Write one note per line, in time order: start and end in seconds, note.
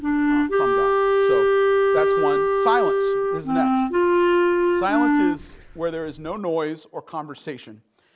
0.00 0.49 D4
0.49 3.41 G4
3.43 3.90 C4
3.90 4.86 F4
4.86 5.35 D4